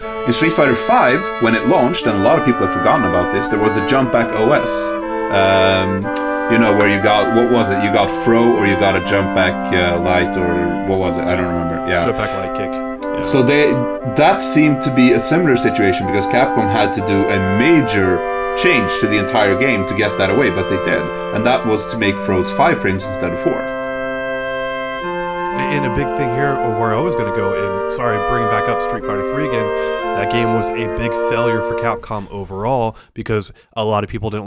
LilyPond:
<<
  \new Staff \with { instrumentName = "flute" } { \time 4/4 \tempo 4 = 60 e''2 fis''2 | e''8 d''8 c''4 d''4 e''8 f''8 | g''4 f''2 e''4~ | e''4 d''4 e''4. f''8 |
g''4 f''2 e''4 | d''2. e''4~ | e''4 a''4 f''4 d''4 | f''4 dis''4 f''8. dis''16 d''4 | }
  \new Staff \with { instrumentName = "oboe" } { \time 4/4 cis''2 d''4. cis''8 | b'4 a'4 g'2 | c''2 b'4 g'4~ | g'1~ |
g'4 c''4 d''4. c''8~ | c''2 b'4 c''4~ | c''2. ais'4 | d''4 c''2 ais'4 | }
  \new Staff \with { instrumentName = "clarinet" } { \time 4/4 a'2. d'4 | e'2 d'4 c'8 d'8 | e'4 d'8 c'8 d'4 c'4~ | c'4 d'4 c'2 |
d'4 a'4 g'2 | a'2 g'2~ | g'4 f'2~ f'8 g'8 | gis'4 g'4 f'2 | }
  \new Staff \with { instrumentName = "bassoon" } { \time 4/4 a2 d'8 cis'8 b8 a8 | gis4 a4 b4 c'4 | e8 f8 g2 c4 | c'4 b4 c'2 |
b4 a4 b4 c'4 | f2 g4 c4~ | c4 f8 g8 a4 ais4 | b4 c'8 ais8 a4 ais4 | }
>>